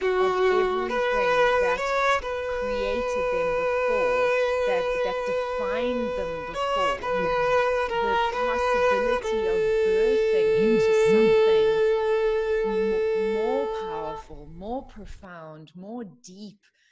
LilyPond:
\new Staff \with { instrumentName = "violin" } { \time 4/4 \tempo 4 = 135 fis'2 b'2 | cis''4 b'2.~ | b'1~ | b'2~ b'8. cis''4 b'16~ |
b'4.~ b'16 ais'4 b'4~ b'16~ | b'8. a'2.~ a'16~ | a'1~ | a'1 | }